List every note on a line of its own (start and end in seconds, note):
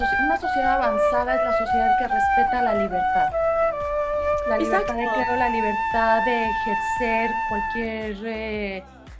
0.00 0.40 G5
0.41 0.82 F#5
0.82 1.23 D5
1.26 1.65 E5
1.65 2.07 F#5
2.09 2.47 G5
2.47 2.67 F#5
2.67 2.88 E5
2.89 3.31 F#5
3.31 3.71 E5
3.71 4.95 D5
4.99 7.85 A5